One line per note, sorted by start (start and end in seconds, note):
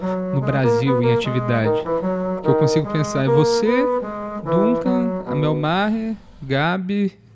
0.00 0.40 F#3
0.40 0.60 G#3
0.62 0.82 A#3
0.85 1.02 B3
1.02 1.22 A#3
1.23 1.62 G#3
1.62 1.82 D#3
1.84 2.01 E3
2.01 2.41 F#3
2.42 2.82 D#3
2.83 3.23 G#3
3.25 3.64 A#3
3.64 4.01 B3
4.01 4.41 G#3
4.44 4.83 E3
4.83 5.23 F#3
5.23 5.63 B2